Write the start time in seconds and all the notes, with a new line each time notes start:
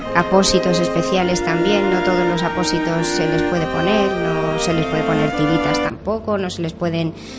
0.00 C4 G#4 C5 D#5
1.17 D4 F4 A#4 F5
2.36 D#4 G5
2.96 D4 F4
3.54 C4 G4 D#5
4.12 A#3
4.70 A3 C4 F5
5.30 B3 D4 D5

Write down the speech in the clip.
Apósitos especiales también, no todos los apósitos se les puede poner, no se les puede poner tiritas tampoco, no se les pueden